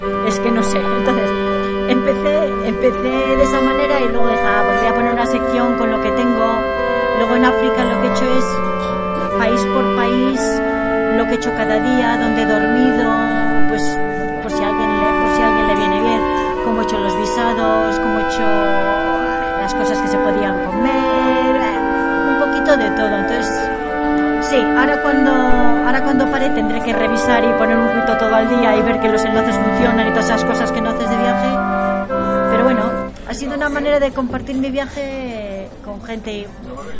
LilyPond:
<<
  \new Staff \with { instrumentName = "flute" } { \time 4/4 \tempo 4 = 58 d''2. e''4 | f''4 e''2. | d''2 e''4 fis''4~ | fis''2 a''2 |
ais''4 g''2. | a''4 g''2 fis''4~ | fis''2 d''4 e''4~ | e''4 d''2 c''4 | }
  \new Staff \with { instrumentName = "oboe" } { \time 4/4 b'2. c''4 | d''4 c''2.~ | c''4 b'4 a'2~ | a'2 d''4. c''8 |
b'1 | c''4 ais'4 a'2~ | a'2 g'2 | a'2 g'8 f'8 e'4 | }
  \new Staff \with { instrumentName = "clarinet" } { \time 4/4 g'1~ | g'2. a'4~ | a'4 g'4 cis'4 d'4~ | d'2 fis'2~ |
fis'4 e'2 d'4 | e'2. d'4~ | d'2. c'4~ | c'2 b4 g4 | }
  \new Staff \with { instrumentName = "bassoon" } { \time 4/4 g2. c'4 | b4 c'4. b8 a8 g8 | fis4 g4 a4 d4~ | d2 d'2 |
dis'4 e'2 b4 | c'4 cis'2 d'4~ | d'2 b4 c'8 b8 | a8 g8 f4 g4 c4 | }
>>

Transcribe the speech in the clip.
es que no sé. Entonces, empecé, empecé de esa manera y luego dije, ah, pues voy a poner una sección con lo que tengo. Luego en África lo que he hecho es país por país lo que he hecho cada día, dónde he dormido, pues por si alguien le, por si alguien le viene bien, cómo he hecho los visados, cómo he hecho las cosas que se podían comer, eh, un poquito de todo. Entonces, sí, ahora cuando ahora cuando pare tendré que revisar y poner un poquito todo al día y ver que los enlaces funcionan y todas esas cosas que no haces de viaje. Pero bueno, ha sido una manera de compartir mi viaje con gente y